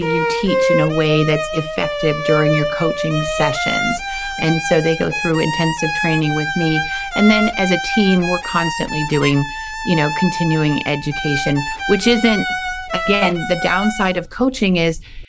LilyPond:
\new Staff \with { instrumentName = "violin" } { \time 4/4 \tempo 4 = 135 ais'4 c''4 dis''2 | d''2. dis''4 | f''4 g''2~ g''8 gis''8 | ais''4 gis''4 g''2 |
f''4 g''4. gis''8 ais''4 | a''8 ais''16 c'''16 a''2.~ | a''4 g''4 a''8 g''8 fis''4~ | fis''4 e''4 fis''2 | }